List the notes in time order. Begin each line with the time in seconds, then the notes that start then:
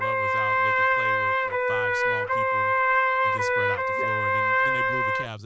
0.00 C5
1.51 B4
2.28 C5
3.38 B4
3.76 C5